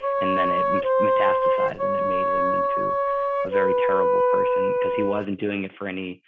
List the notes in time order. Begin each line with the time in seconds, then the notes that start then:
0.00 C#5
0.83 C5
1.76 C#5
3.49 B4